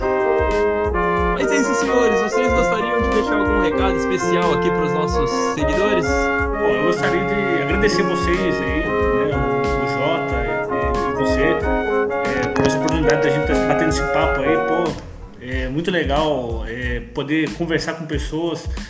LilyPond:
<<
  \new Staff \with { instrumentName = "trumpet" } { \time 4/4 \tempo 4 = 129 c''2 d''4 ais'4 | dis''4 f''4 d''4 ais'4 | c''2. cis''4 | dis''4 f''4 dis''4 f''4~ |
f''4 cis''4 dis''2 | f''2. dis''8 cis''8 | dis''4 fis''4 f''8 fis''8 gis''8 fis''16 gis''16 | fis''2 f''4 fis''4 | }
  \new Staff \with { instrumentName = "horn" } { \time 4/4 g'4 gis'2 ais'4~ | ais'4 c''4 ais'2~ | ais'4 a'2 ais'4 | gis'1~ |
gis'2 ais'4 gis'4~ | gis'1~ | gis'1 | cis''4 dis''4 cis''2 | }
  \new Staff \with { instrumentName = "trombone" } { \time 4/4 dis'2 f'4 dis'8 f'8 | fis'4 f'2. | g'4 f'2. | dis'4 cis'4. c'8 cis'4~ |
cis'2. c'4 | cis'2~ cis'8 dis'8 f'4 | dis'8 cis'8 dis'8 c'8 cis'4 dis'4 | ais'4 gis'2 fis'4 | }
  \new Staff \with { instrumentName = "tuba" } { \time 4/4 c'8 ais8 gis4 f4 g8 cis'8 | c'8 ais8 a8 f8 ais8 c'8 d'4 | c'4 f2 ais8 c'8 | cis'8 c'8 cis'4 gis4 cis4~ |
cis8. dis16 f4 fis4 gis4 | cis2. cis'4 | c'8 ais8 c'8 gis8 cis'4 c'4 | ais4 c'4 cis'4 ais4 | }
>>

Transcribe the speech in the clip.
Mas é isso, senhores. Vocês gostariam de deixar algum recado especial aqui pros nossos seguidores? Bom, eu gostaria de agradecer vocês aí, né, o, o Jota e, e você, é, por essa oportunidade da gente estar batendo esse papo aí, pô, é muito legal é, poder conversar com pessoas